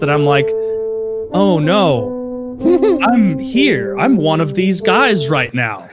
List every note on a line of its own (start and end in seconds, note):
0.00 1.28 A3
1.31 1.62 D4
1.62 1.93 C4
1.93 2.57 B3
2.60 3.53 C4
3.53 4.80 G3
4.80 5.45 A3